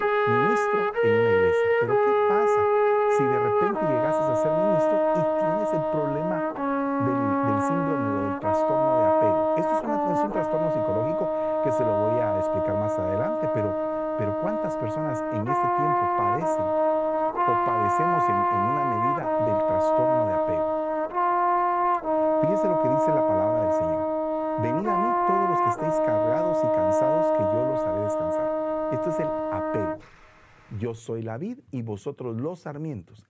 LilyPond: \new Staff \with { instrumentName = "trombone" } { \time 4/4 \tempo 4 = 64 gis'4 ais'4 gis'2 | dis'2. cis'4~ | cis'4 dis'4. d'8 dis'4~ | dis'1~ |
dis'8 f'4 dis'4 f'4.~ | f'8 dis'2 f'4 dis'8~ | dis'2~ dis'8 f'4 dis'8~ | dis'1 | }